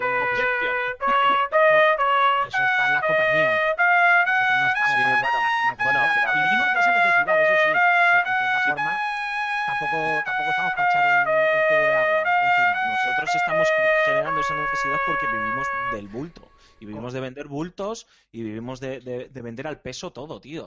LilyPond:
\new Staff \with { instrumentName = "trumpet" } { \time 4/4 \tempo 4 = 120 b'2 cis''4 dis''4 | cis''4 fis''4 dis''4. f''8~ | f''8 fis''4 gis''4 ais''4 gis''8~ | gis''8 fis''4 f''4 dis''4 f''8~ |
f''8 fis''4 gis''2~ gis''8~ | gis''8 fis''4 f''4 dis''4.~ | dis''8 f''4 fis''4 f''8 dis''4~ | dis''8 cis''2.~ cis''8 | }